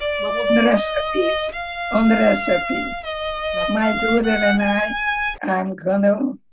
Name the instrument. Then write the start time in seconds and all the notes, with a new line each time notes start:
violin
0.00 D5
0.74 D#5
1.52 F5
3.03 D#5
3.81 F5
4.23 F#5
4.59 G#5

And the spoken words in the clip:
What will the recipes on the recipes? That's My daughter and I I'm gonna